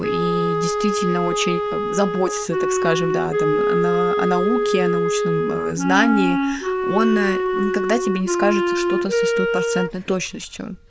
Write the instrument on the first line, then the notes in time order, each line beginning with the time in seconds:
clarinet
0.00 G#4
2.49 F#4
3.29 G#4
5.75 C#4
6.60 F#4
8.24 F4
9.08 A#4